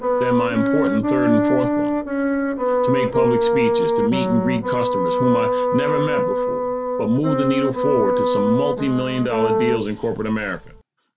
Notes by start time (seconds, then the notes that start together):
0.00 B3
0.50 C#4
1.01 D4
2.04 C#4
2.57 B3
3.12 A#3
4.10 F#3
4.61 B3
7.22 C4
7.73 B3
8.76 G#3
9.28 A3